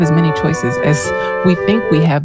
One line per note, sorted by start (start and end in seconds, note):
0.00 0.25 D4
0.00 0.76 F#4
0.00 0.52 A4
0.00 2.06 D5
0.25 0.50 C#4
0.50 1.02 B3
0.50 1.03 B4
0.78 1.03 G4
1.03 1.55 F#3
1.03 1.55 A4
1.03 1.55 C5
1.55 1.80 G3
1.55 2.06 G4
1.55 2.06 B4
1.82 2.06 A3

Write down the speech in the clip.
as many choices as we think we have,